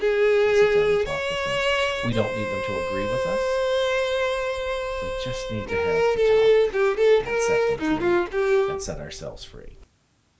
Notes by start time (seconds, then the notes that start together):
0.00 G#4
1.06 C#5
2.11 C5
5.68 A#4
6.17 A4
6.72 G4
6.97 A4
7.25 A#4
7.79 D#4
8.00 F4
8.31 G4